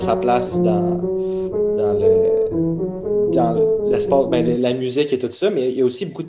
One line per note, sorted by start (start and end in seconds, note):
0.00 0.50 F#3
0.51 1.01 F3
1.01 1.51 F#3
1.51 2.00 G#3
2.00 2.50 A3
2.51 2.76 E3
2.77 3.03 F#3
3.03 3.27 G#3
3.27 3.52 E3
3.53 3.78 A3
3.78 4.03 G#3
4.06 4.28 F#3
4.28 4.53 E3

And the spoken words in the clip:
sa place dans, dans le dans l'espace, ben, la musique et tout ça, mais il y a aussi beaucoup de